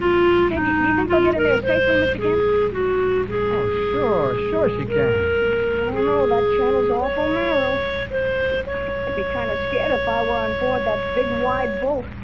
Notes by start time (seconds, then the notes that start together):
0.00 F4
0.53 D#4
1.06 F4
1.35 A#4
1.62 C5
2.17 G#4
2.71 F#4
3.28 G#4
4.87 A#4
5.93 G#4
7.00 C#5
8.09 C5
8.65 C#5